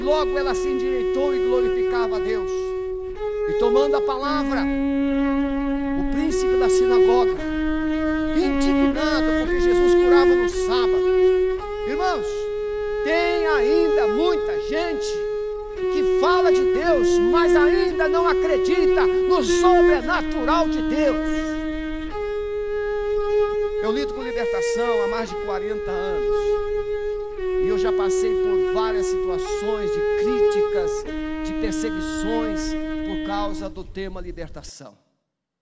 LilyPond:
\new Staff \with { instrumentName = "viola" } { \time 4/4 \tempo 4 = 57 fis'2. gis'4 | cis'2 fis'4 dis'4 | cis'8 dis'8 f'4 fis'4 gis'4~ | gis'2. fis'4 |
f'4 fis'4. f'8 dis'4~ | dis'4 gis'2 ais'4 | gis'2 fis'2 | gis'4. dis'2~ dis'8 | }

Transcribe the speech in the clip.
logo ela se endireitou e glorificava a Deus. E tomando a palavra, o príncipe da sinagoga, indignado porque Jesus curava no sábado. Irmãos, tem ainda muita gente que fala de Deus, mas ainda não acredita no sobrenatural de Deus. Eu lido com libertação há mais de 40 anos. E eu já passei por várias situações de críticas, de perseguições por causa do tema libertação.